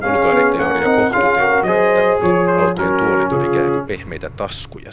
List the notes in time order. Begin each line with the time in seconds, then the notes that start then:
0.00 C#4 G#4 F5
0.30 B3
0.56 A#3 A#4 F#5
0.83 C4 D#4
1.11 C#4 F4 G#4 F5
1.39 F#4 A#4
1.62 F#3 G#4 C5 D#5
2.21 F3 C#5
2.46 C5
2.77 F#3 C#4 F#4 A#4
3.29 C#3 F4 G#4